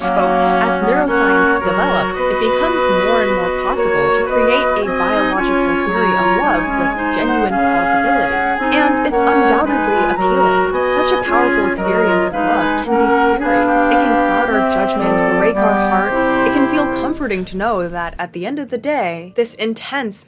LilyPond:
<<
  \new Staff \with { instrumentName = "flute" } { \time 4/4 \tempo 4 = 112 fis'2 cis''2 | dis''2. cis''4 | dis''4 gis''2 ais''4 | gis''4. fis''8 f''4. fis''8 |
gis''4 fis''4 gis''4 ais''4 | gis''2 dis''4 f''8 gis''8 | fis''4 f''2 e''4 | d''2 c''2 | }
  \new Staff \with { instrumentName = "oboe" } { \time 4/4 cis'2 fis'4 ais'4 | b'2. cis''4 | b'4 dis''4 cis''2~ | cis''4 c''4 gis'2~ |
gis'4 cis''4 b'4 ais'4 | dis''4 gis'4 ais'4 b'4 | ais'4 gis'8 g'2~ g'8 | a'4 g'2. | }
  \new Staff \with { instrumentName = "clarinet" } { \time 4/4 ais4. b8 cis'4 fis'4~ | fis'1~ | fis'4. dis'8 f'4 fis'8 f'8 | dis'8 cis'8 dis'4 cis'2 |
dis'4 cis'4 dis'8 f'8 fis'4~ | fis'4 f'4 fis'8 f'8 dis'4 | cis'4 d'2 c'4~ | c'4 b4 e'2 | }
  \new Staff \with { instrumentName = "bassoon" } { \time 4/4 fis2 ais4 fis4 | b2. ais4 | b4 c'4 cis'4 fis4 | gis2 cis4 cis'4 |
c'4 ais4 gis4 fis4 | b4 cis'4 fis4 gis4 | ais4 b2 c'4 | f4 g4 c2 | }
>>